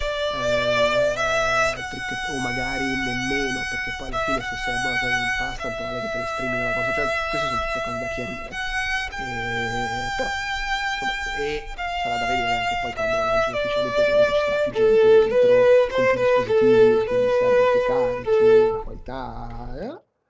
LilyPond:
\new Staff \with { instrumentName = "violin" } { \time 4/4 \tempo 4 = 102 d''2 e''4 fis''4~ | fis''2. e''8 fis''8~ | fis''4. e''2~ e''8~ | e''2~ e''8 fis''4 g''8~ |
g''1 | f''2 e''4 d''4~ | d''4 a'4 b'4 c''8 b'8 | a'4 b'2 a'4 | }